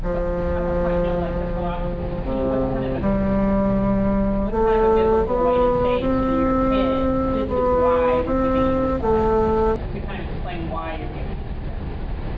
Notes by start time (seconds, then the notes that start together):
0.02 F3
2.24 C3
3.01 G3
4.51 A3
5.26 B3
5.99 C4
7.48 B3
8.25 C4
9.01 A3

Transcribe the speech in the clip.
So I don't quite know like the philosophy. You know, what's kind of a what's kind of a biblical way to say to your kids, this is why we're giving you this allowance, to kind of explain why you're giving.